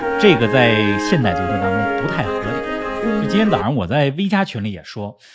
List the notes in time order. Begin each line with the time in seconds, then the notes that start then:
0.00 A#3 C#4 A#4 G5
0.38 G#3 D#4 C5 G#5
1.21 C#4 G#4 F5
1.46 C4
1.60 A#3 A#4
1.83 G#3
2.04 F#3 D#5
2.22 G#3 C4 G#4
2.44 A#3 C#4
2.63 C4 D#4
2.82 G#3 C4
3.02 A#3 C#4
3.24 C4 D#4
3.44 G#3 C4 G4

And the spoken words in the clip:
这个在现代足球当中不太合理。嗯，就今天早上我在 V 加群里也说，